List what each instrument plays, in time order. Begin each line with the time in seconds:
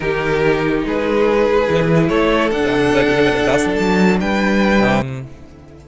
0.00 cello D#3, viola D#4, violin G4 A#4
0.85 cello G#3, violin G#4 B4
1.67 cello E3, viola E4
2.08 cello A3, violin A4 C#5
2.51 cello D4, viola D4, violin F#5
3.75 cello F#3, violin A5
4.20 cello G3, violin B4 G5